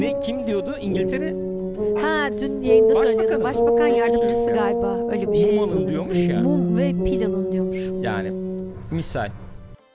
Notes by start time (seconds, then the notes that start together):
0.00 C#4
0.92 F#3
1.76 G#3
2.65 A3
3.53 A#3
5.25 G#3
5.70 F#3
6.11 F3
6.98 F#3